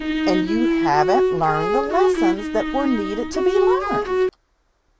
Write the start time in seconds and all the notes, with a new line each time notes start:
0.00 D#4
0.47 E4
0.92 F#4
1.44 G#4
1.90 F#4
2.15 E4
2.36 D#4
3.33 F#4
3.81 G#4
4.05 F#4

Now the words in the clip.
and you haven't learned the lessons that were needed to be learned.